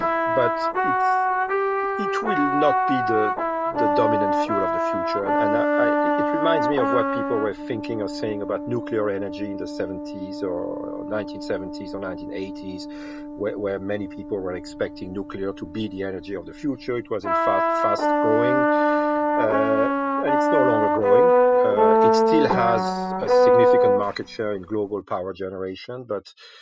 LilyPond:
\new Staff \with { instrumentName = "trombone" } { \time 4/4 \tempo 4 = 80 e'4 fis'4 g'4 fis'4~ | fis'8 e'8 d'4 e'4 d'4~ | d'4 cis'4 d'2~ | d'1~ |
d'1~ | d'2. e'4 | d'2 cis'4 d'4 | b4 a4 fis4 b4 | }